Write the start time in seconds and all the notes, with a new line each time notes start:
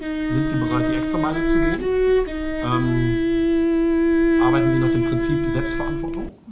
0.00 D#4
1.32 E4
1.80 F#4
2.26 D#4
2.70 E4